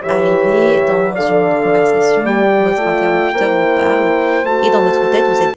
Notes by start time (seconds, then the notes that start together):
0.00 E3 G4 C#5 E5
1.11 D3 A4 D5 F5
2.24 G3 G4 G5
2.75 A3 F4
3.32 A#3 E4 C5
4.43 A3 F#4 A5